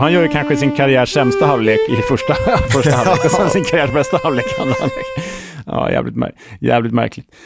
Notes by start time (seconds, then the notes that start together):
0.00 D4
1.11 G4
1.63 A4
1.88 B4
2.16 C5
2.70 B4
3.77 C5